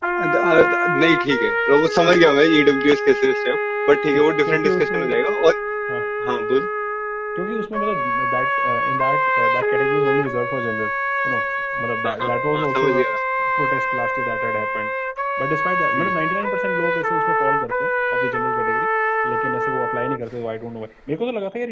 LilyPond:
\new Staff \with { instrumentName = "trumpet" } { \time 4/4 \tempo 4 = 95 f'2 ais'4 gis'4~ | gis'1~ | gis'1~ | gis'16 cis''2 c''4 gis'8.~ |
gis'16 cis''2. c''8.~ | c''1 | cis''2 b'4 a'4 | b'4 a'2. | }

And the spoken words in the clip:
नहीं ठीक है। वो समझ गया मैं ईडब्ल्यूएस कैसे स्टेप बट ठीक है वो डिफरेंट डिस्कशन हो जाएगा और हाँ। हाँ बोल। क्योंकि उसमें मतलब that in that that category is only reserved for general you know मतलब that was also protest last year that had happened. But despite that मतलब 99% लोग ऐसे उसमें फॉल करते हैं ऑफ़ द जनरल कैटेगरी लेकिन ऐसे वो अप्लाई नहीं करते आई डोंट नो मेरे को तो लगा था यार